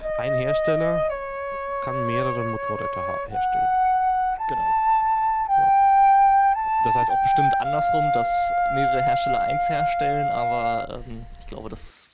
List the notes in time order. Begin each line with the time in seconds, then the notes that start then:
0.00 D#5
1.09 C#5
3.27 F#5
4.38 A5
5.47 G5
6.54 A5
7.09 G5
7.63 F5